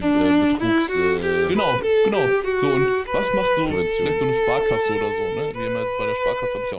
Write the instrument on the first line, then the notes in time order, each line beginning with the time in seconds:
violin
0.01 D4
0.60 E4
0.88 F#4
1.22 G4
1.55 B4
1.82 A4
2.14 G4
2.44 F#4
3.06 B4
3.70 A4
5.54 B4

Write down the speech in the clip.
äh, Betrugs. Äh, Genau, genau. So, und was macht so Prävention. vielleicht so eine Sparkasse oder so, ne? Wir haben ja bei der Sparkasse habe ich ja